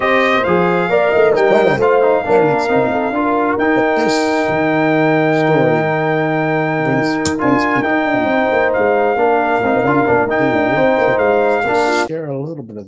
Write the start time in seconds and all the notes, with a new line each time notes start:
0.00 C4 G4 C5 D#5
0.44 F3 G#4 F5
0.89 A#3 A#4 D5
1.10 A3 D#5
1.32 G3 D#4 A#4 G5
1.75 A3 F4 C5 F5
2.02 D#4
2.24 A#3 D4 A#4
2.68 C4 D#4
2.91 A4
3.10 D4 F4 A#4
3.57 D#4 G5
4.48 D#3
6.93 D#4
7.38 D4 F4 G#5
7.82 D#4 G5
8.04 D4
8.24 C4 C5
8.51 A#3
8.73 G#3 F5
9.15 A#3 D4 A#4
9.62 C4 D#4
9.85 D4 F4
10.06 A#3 D4
10.27 D#4 G5
10.52 D4
10.73 C4 C5
10.97 A#3
11.17 G#3 F5
11.63 A#3 D4 A#4
11.87 F4